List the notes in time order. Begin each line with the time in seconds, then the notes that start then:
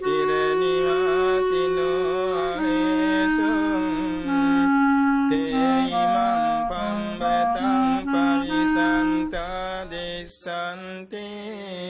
0.00 F#4
2.54 D#4
4.22 C#4
5.47 C4
5.88 A#3
6.73 G#3
7.18 A#3
7.58 C4
8.02 C#4
8.45 D#4